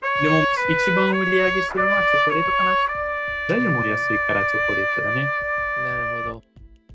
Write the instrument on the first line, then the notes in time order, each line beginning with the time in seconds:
trumpet
0.02 C#5
0.56 B4
1.12 C#5
1.76 D5
2.30 C#5
2.88 D5